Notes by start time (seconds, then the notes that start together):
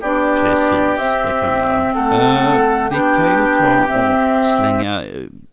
0.00 B3 D4 G4 D5
0.97 C4 E5
1.94 A3 A4 F#5
2.90 B3 D4 G4 G5
3.86 C4 E5